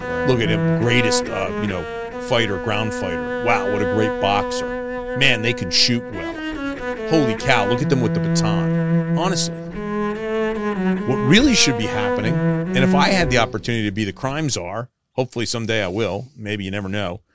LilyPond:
\new Staff \with { instrumentName = "cello" } { \time 4/4 \tempo 4 = 142 b4 e4 b4 ais8 gis8 | ais4 b2.~ | b1~ | b2~ b8 e'8 dis'8 cis'8 |
b8 a4 b4 e4.~ | e2. gis4 | a4 gis8 fis8 gis4 ais4 | b4 e4 fis4 b,4 | }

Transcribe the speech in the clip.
Right. Look at him, greatest, uh, you know, fighter, ground fighter. Wow, what a great boxer. Man, they can shoot well. Holy cow, look at them with the baton. Honestly, what really should be happening, and if I had the opportunity to be the crime czar, hopefully someday I will, maybe you never know.